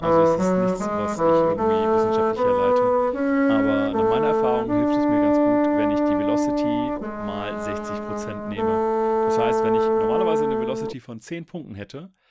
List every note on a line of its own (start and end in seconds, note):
0.01 0.37 E3
0.37 0.76 F#3
0.79 1.16 G#3
1.16 1.55 E3
1.56 2.34 A3
2.35 3.12 B3
3.12 3.90 C#4
3.92 4.66 A3
4.66 7.00 D4
7.00 8.56 G#3
8.56 10.89 A3